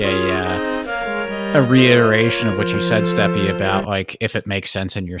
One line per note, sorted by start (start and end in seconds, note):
0.00 0.42 C#4
0.00 0.42 F4
0.00 0.87 G#4
0.00 0.43 C#5
0.42 0.85 C4
0.42 0.84 D#4
0.42 0.85 D#5
0.84 1.05 A#3
0.84 1.70 A#4
0.84 1.70 C#5
0.84 1.28 F5
1.05 1.27 G#3
1.28 1.70 G3
1.28 2.14 D#5
1.70 2.13 A3
1.70 3.85 F4
1.70 2.34 C5
2.13 2.56 A#3
2.13 2.57 C#5
2.37 2.97 A#4
2.57 3.63 F3
2.57 3.85 C5
2.97 3.61 A4
3.61 3.85 G3
3.61 3.83 A#4